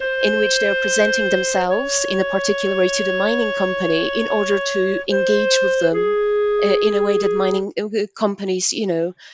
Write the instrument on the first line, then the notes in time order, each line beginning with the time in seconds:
clarinet
0.00 C5
1.68 C#5
5.08 C5
5.91 G#4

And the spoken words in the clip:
in which they're presenting themselves in a particular way to the mining company in order to engage with them uh, in a way that mining uh, companies, you know,